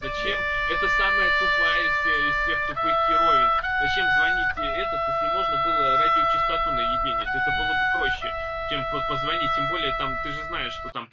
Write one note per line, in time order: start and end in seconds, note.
0.01 2.74 D5
2.75 3.62 E5
3.62 4.53 F#5
4.55 7.25 E5
7.25 8.16 F#5
8.20 10.92 E5